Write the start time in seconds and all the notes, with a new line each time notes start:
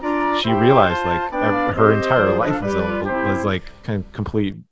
0.00 D4 F4 D5 A#5
0.42 E4 G4 C5 G5
0.87 F4 A5
1.29 B3 D4 D5 G5
1.51 F5
1.73 C4 G4 C5 D#5
2.16 F3 G#4 D5
2.40 D4 B4 D#5
2.48 A4 F5
2.60 G3 G4 B4 D5
2.85 F4
3.04 C3 E4 G4 C5